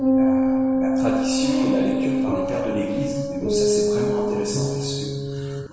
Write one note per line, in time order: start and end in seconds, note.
0.00 2.26 C4
2.28 3.42 C#4
3.44 4.53 G#3
4.53 5.67 C#3